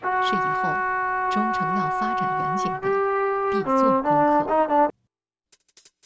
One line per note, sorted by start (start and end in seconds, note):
0.03 2.82 F#4
2.82 3.65 G4
3.65 4.03 C4
4.03 4.45 D4
4.48 4.68 D#4
4.68 4.89 D4